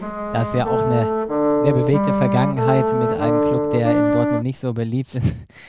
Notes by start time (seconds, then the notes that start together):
0.00 G#3
0.63 A3
1.27 D3
1.91 G3
2.55 A3
3.17 D3
3.82 D4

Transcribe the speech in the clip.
Da ist ja auch eine sehr bewegte Vergangenheit mit einem Club, der in Dortmund nicht so beliebt ist,